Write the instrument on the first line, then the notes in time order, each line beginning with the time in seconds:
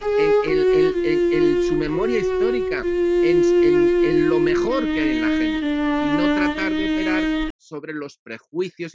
viola
0.01 G#4
0.46 F#4
0.93 F4
1.88 F#4
2.82 F4
4.69 D#4
5.62 D4
6.55 D#4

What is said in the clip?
en, en, su memoria histórica, en, lo mejor que hay en la gente, y no tratar de operar sobre los prejuicios